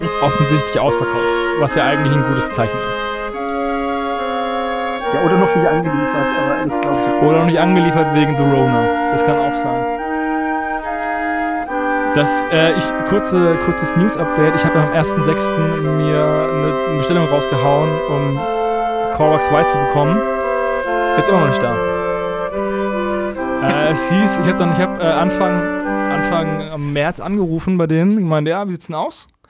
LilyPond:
<<
  \new Staff \with { instrumentName = "flute" } { \time 4/4 \tempo 4 = 72 dis''4 cis''4 dis''2 | f''2 g''4 gis''4 | f''4 g''4 f''2 | g''4 f''4 g''4 dis''4 |
d''2. e''4~ | e''2 f''4 g''4 | e''4 f''8 e''8 d''2 | c''2 d''4 b'4 | }
  \new Staff \with { instrumentName = "oboe" } { \time 4/4 c''4 ais'4 gis'8 ais'8 c''4 | cis''2. c''4 | ais'1~ | ais'4 gis'4 g'2 |
gis'4 g'4 b'4 c''4~ | c''2. d''4 | c''2. b'4 | g'2 a'4 g'4 | }
  \new Staff \with { instrumentName = "clarinet" } { \time 4/4 gis'4 f'4 dis'4 gis'4~ | gis'2 ais'4 dis'4 | f'4 dis'4 d'2 | dis'2 d'4 dis'4 |
f'8 dis'8 d'4 g'2~ | g'2 a'4 g'4~ | g'4 f'8 g'8 a'4 g'8 f'8 | e'4 c'4 d'2 | }
  \new Staff \with { instrumentName = "bassoon" } { \time 4/4 gis4 ais4 c'4 gis4 | cis'4 c'4 ais4 c'4 | d'4 dis'4 ais2 | dis'2 b4 c'4~ |
c'4 b4 g4 c'4~ | c'4 b4 a4 b4 | c'8 b8 a8 g8 f4 g4 | c4 g4 fis4 g4 | }
>>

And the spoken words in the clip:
offensichtlich ausverkauft, was ja eigentlich ein gutes Zeichen ist. Ja, oder noch nicht angeliefert, aber das glaube ich jetzt. Oder noch nicht angeliefert wegen The Rona. Das kann auch sein. Das, äh, ich, kurze, kurzes News-Update. Ich habe ja am 1.6. mir eine Bestellung rausgehauen, um Korax White zu bekommen. Ist immer noch nicht da. Äh, es hieß, ich habe dann, ich habe äh, Anfang, Anfang März angerufen bei denen, gemeint, ja, wie sieht's denn aus?